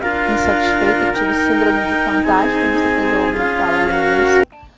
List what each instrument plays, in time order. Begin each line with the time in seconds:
0.00 cello D4 F4, trumpet A#4, clarinet F5
1.13 cello D#4, clarinet G5
2.23 cello C4, trumpet G#4, clarinet G#5
3.33 cello C#4 F4, clarinet F5
3.91 cello F#4, trumpet A#4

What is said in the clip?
insatisfeita. tive síndrome do Fantástico, não sei se você já ouviu falar nisso.